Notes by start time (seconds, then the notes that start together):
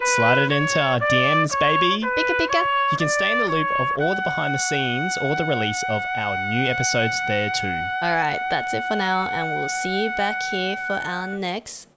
0.00 B4
0.49 C#5
1.00 D5
1.50 C#5
2.02 B4
2.48 C#5
2.99 D5
3.47 C#5
3.99 F#5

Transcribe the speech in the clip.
Slide it into our DMs, baby. You can stay in the loop of all the behind the scenes or the release of our new episodes there too. All right, that's it for now, and we'll see you back here for our next